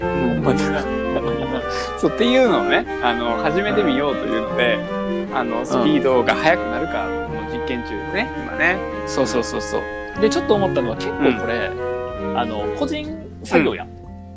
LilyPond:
<<
  \new Staff \with { instrumentName = "clarinet" } { \time 4/4 \tempo 4 = 148 c''4 ais'4 c''4 d''4~ | d''4 dis''4 f''4 g''4 | f''2 dis''4 d''4~ | d''4 c''4 d''4 dis''4 |
f''2 g''2~ | g''2 gis''2~ | gis''2. fis''4~ | fis''4 dis''2 b'4 | }
  \new Staff \with { instrumentName = "saxophone" } { \time 4/4 a'4 g'4. f'4 ais'8 | d''4. c''8 ais'8 gis'8 g'4 | c''4 d''4. c''4. | b'4 c''8 ais'8 gis'4 g'4 |
c''4 ais'2.~ | ais'4 c''2.~ | c''4 cis''4. b'8 ais'4 | cis''4 b'4 ais'4 gis'4 | }
  \new Staff \with { instrumentName = "viola" } { \time 4/4 f'4 d'4 c'4 ais8 d'8 | g'8 gis'8 g'4 f'4 dis'4~ | dis'4 d'4 dis'8 g'8 gis'8 d'8 | g'8 f'8 dis'4 f'4 dis'4~ |
dis'4 d'4 dis'2~ | dis'1~ | dis'4 cis'8 dis'8 f'4 cis'4 | fis'2 dis'2 | }
  \new Staff \with { instrumentName = "double bass" } { \time 4/4 f4 g4 a4 ais4 | b4 c'4 d'4 dis'4 | a4 b4 c'4 f4 | g4 gis4 g8 f8 c'4 |
gis4 ais4 dis2 | dis'8 d'8 c'8 ais8 gis2~ | gis4 cis'4 cis4 fis4 | ais4 b4 g4 gis4 | }
>>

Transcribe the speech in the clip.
ほんまにな、ほんまにな。そうっていうのをね、あの、始めてみようというので、あの、スピードが速くなるかの実験中ですね、今ね。そうそうそうそう。で、ちょっと思ったのは結構これ、あの、個人作業やん。